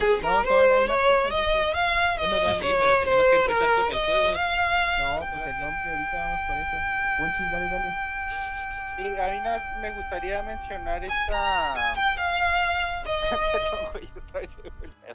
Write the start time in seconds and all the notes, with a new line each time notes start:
0.00 G#4
0.23 A#4
0.44 C5
0.87 C#5
1.30 D#5
1.74 F5
2.17 D#5
2.62 C#5
3.05 C5
3.47 A#4
3.92 D#5
4.34 F5
5.20 G5
11.08 G#5
11.31 A#5
11.76 G#5
11.95 G5
12.17 F5
13.05 D#5